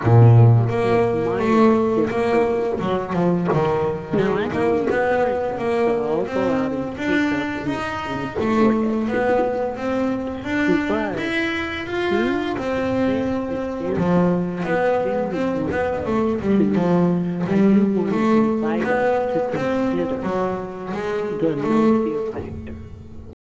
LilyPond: \new Staff \with { instrumentName = "double bass" } { \time 4/4 \tempo 4 = 86 ais,4 ais4 a4 ais4 | fis8 f8 dis4 gis8 ais8 b4 | ais4 c'4 d'4 dis'4 | a4 b4 c'4 d'4 |
e'4 f'4 c'2 | f4 b4 c'8 b8 a8 g8 | f4 g4 a4 b4 | c'4 fis4 gis4 a4 | }